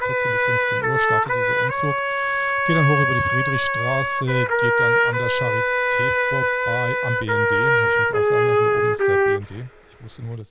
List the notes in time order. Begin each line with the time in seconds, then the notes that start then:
0.00 B4
0.82 A4
1.28 B4
1.69 C#5
4.27 B4
4.49 A#4
5.12 B4
7.27 A#4
8.13 G#4
8.99 G4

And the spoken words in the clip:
14 bis 15 Uhr startet dieser Umzug. Geht dann hoch über die Friedrichstraße, geht dann an der Charité vorbei, am BND, habe ich mir jetzt auch sagen lassen, da oben ist der BND. Ich wusste nur, dass